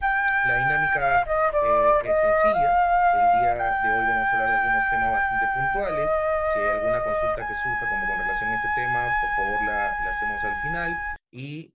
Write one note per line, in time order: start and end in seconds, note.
0.01 0.99 G5
0.99 1.24 F5
1.26 1.51 D#5
1.52 2.03 D5
2.05 2.53 D#5
2.53 3.55 F5
3.57 5.84 G5
5.84 7.36 D#5
7.39 11.16 G#5